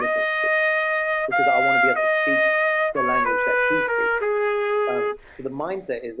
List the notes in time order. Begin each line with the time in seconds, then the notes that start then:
0.00 D#5
1.30 F5
1.95 D#5
2.95 C#5
3.25 B4
3.88 A#4
4.21 G#4